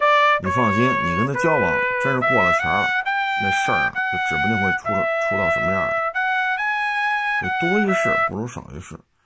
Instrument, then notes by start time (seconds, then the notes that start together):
trumpet
0.00 D5
0.44 C#5
1.34 B4
2.21 E5
2.59 F#5
3.05 G5
3.94 F#5
4.84 E5
6.14 F#5
6.57 G#5
7.43 F#5
7.87 E5